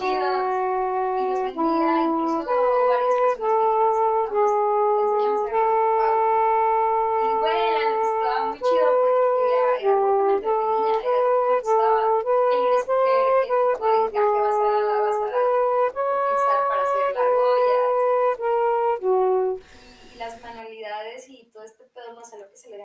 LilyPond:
\new Staff \with { instrumentName = "saxophone" } { \time 4/4 \tempo 4 = 98 fis'2~ fis'8 e'4. | b'4. a'4. gis'4~ | gis'4 a'2.~ | a'2 b'2 |
g'4 a'4 b'4 a'4 | b'4 c''4 b'8 a'8 gis'4~ | gis'4 b'4 cis''2 | b'2 ais'4 fis'4 | }